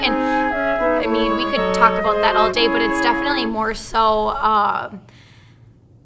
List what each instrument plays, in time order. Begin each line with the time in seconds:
0.00 bassoon C4, clarinet D#4, oboe G#4, flute G#5
0.51 bassoon C#4, clarinet C#4, flute E5
0.78 bassoon B3, clarinet D#4
0.99 bassoon A3, clarinet E4, flute C#5, oboe C#5
1.27 bassoon G#3
1.52 bassoon F#3, clarinet A4, flute D#5
2.03 bassoon G#3, clarinet G#4, oboe C5
2.28 clarinet F#4
2.52 bassoon C#3, clarinet E4, oboe G#4, flute C#5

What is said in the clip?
and I mean, we could talk about that all day, but it's definitely more so um,